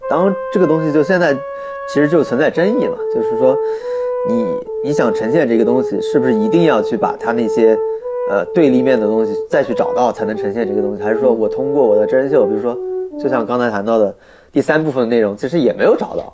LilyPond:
\new Staff \with { instrumentName = "horn" } { \time 4/4 \tempo 4 = 142 c''2. cis''4~ | cis''2 b'4 a'4~ | a'4 b'2 a'4~ | a'4 gis'4 a'2~ |
a'8 gis'8 a'2 b'4 | a'2~ a'8 b'16 cis''16 b'4 | a'8 g'8 fis'4 gis'4 a'4~ | a'4 g'4 fis'4 d'4 | }